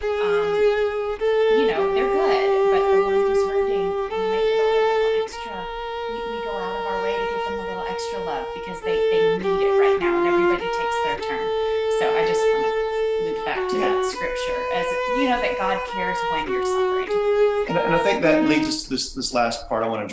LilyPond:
\new Staff \with { instrumentName = "violin" } { \time 4/4 \tempo 4 = 102 gis'2 a'4 g'4~ | g'2. a'4~ | a'4 ais'2.~ | ais'2. a'4 |
g'4 f'4 ais'4 a'4~ | a'2. fis'4 | b'2. ais'4 | fis'4 gis'4 ais'4 dis'4 | }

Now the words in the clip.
um, you know, they're good, but the one who's hurting, we may devote a little extra we, we go out of our way to give them a little extra love because they they need it right now and everybody takes their turn. So i just wanted to loop back to yeah. that scripture as you know that god cares when you're suffering. And, and i think that leads us to this this last part i want to